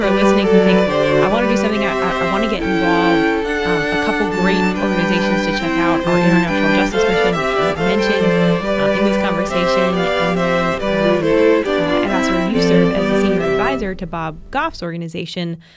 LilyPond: <<
  \new Staff \with { instrumentName = "violin" } { \time 4/4 \tempo 4 = 139 d''1 | e''2 g''2 | fis''2 a''4 g''4~ | g''2 a''4 g''4 |
f''4 e''4 f''8 g''8 d''4~ | d''2 e''4 f''4 | e''4 d''4 c''4 d''4 | e''4 d''2 e''4 | }
  \new Staff \with { instrumentName = "violin" } { \time 4/4 b'4 a'8 b'8 c''4 b'4 | c''2 a'2~ | a'2. b'4~ | b'4 c''2 b'4 |
c''8 d''8 e''8 d''8 c''2 | b'2 c''4 d''4 | c''4 b'4 a'4 g'8 f'8 | e'4 a'4 g'2 | }
  \new Staff \with { instrumentName = "viola" } { \time 4/4 g'4 a'4 g'8 fis'8 g'4~ | g'2 e'2 | d'1~ | d'4 e'4 f'8 e'8 d'4 |
a'4 g'4 a'2 | g'1~ | g'4. f'8 e'4 d'4 | c'2 b4 g4 | }
  \new Staff \with { instrumentName = "cello" } { \time 4/4 g4 fis4 d4 g4 | c'2 cis'2 | d'2 fis4 g4~ | g4 c'4 f4 g4 |
a8 b8 c'8 b8 a8 g8 f4 | g2 c'4 b4 | c'4 g4 a4 b4 | c'4 f4 g4 c4 | }
>>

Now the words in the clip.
are listening who think, I want to do something, I, I want to get involved. Um, a couple great organizations to check out are International Justice Mission, which we have mentioned uh, in this conversation, and then um, uh, Ambassador, you serve as a senior advisor to Bob Goff's organization,